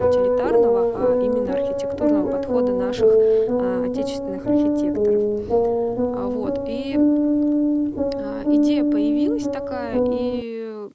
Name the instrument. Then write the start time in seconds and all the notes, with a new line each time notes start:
tuba
0.00 B3
0.49 A#3
1.00 B3
1.47 C#4
2.00 D4
2.25 C#4
2.48 B3
2.98 A3
3.47 B3
3.94 C#4
4.45 D4
4.94 G#3
5.49 A#3
5.96 B3
6.43 C#4
6.92 D4
7.96 C#4
8.44 D4
9.41 C#4
9.92 B3